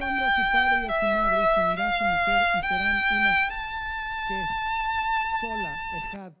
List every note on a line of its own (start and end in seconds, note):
0.00 0.88 G5
0.88 1.76 E5
1.76 2.62 F5
2.62 3.49 G5
3.49 6.14 A5